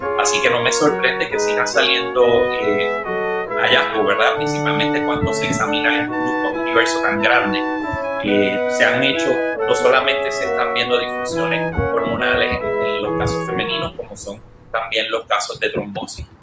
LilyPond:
<<
  \new Staff \with { instrumentName = "trumpet" } { \time 4/4 \tempo 4 = 138 cis''2. b'4 | cis''4 dis''4 e''4 dis''4 | e''4 cis''4 fis''2 | e''4 fis''4 a''4 gis''4~ |
gis''8 a''2 gis''8 fis''4~ | fis''4 gis''4 fis''4 e''4~ | e''4 dis''4 gis''4 fis''8 e''8 | dis''4 e''4 cis''2 | }
  \new Staff \with { instrumentName = "horn" } { \time 4/4 gis'4 ais'2 gis'4 | fis'2 gis'4 a'4 | b'4 a'2.~ | a'2 b'2~ |
b'2 cis''4 dis''4~ | dis''4 e''8 dis''8 cis''2~ | cis''4 b'2 cis''4 | b'2. ais'4 | }
  \new Staff \with { instrumentName = "trombone" } { \time 4/4 f'2 fis'4 dis'4 | cis'4 b2 fis'4 | e'2 d'2 | a4 d'4 fis'4 e'4~ |
e'4 fis'4 e'4 b'4~ | b'2 a'4 gis'4 | fis'2 e'8 dis'8 cis'4 | fis'4 e'4 gis'4 fis'8 e'8 | }
  \new Staff \with { instrumentName = "tuba" } { \time 4/4 cis'4 ais4 fis4 gis4 | ais4 b4 gis4 fis4 | gis4 a4 d4 d'4 | cis'4 d'4 dis'4 e'4~ |
e'4 dis'4 cis'4 b4~ | b4 e'4 a8 b8 cis'4 | ais4 b4 e4 ais4 | b4 gis4 e4 fis4 | }
>>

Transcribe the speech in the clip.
Así que no me sorprende que sigan saliendo hallazgos, ¿verdad? Principalmente cuando se examina en un grupo, en un universo tan grande. se han hecho, no solamente se están viendo disfunciones hormonales en, en los casos femeninos, como son también los casos de trombosis